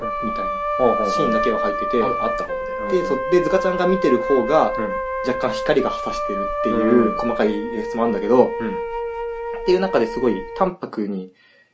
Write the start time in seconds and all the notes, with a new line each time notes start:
0.00 D5
2.47 C5
5.77 D5
7.43 A#4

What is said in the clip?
うんみたいなシーンだけは入ってて、ああったかもね。うんで、そで、ズカちゃんが見てる方がうん。若干光が差してるっていう細かい演出もあるんだけど、うん。っていう中ですごい淡白に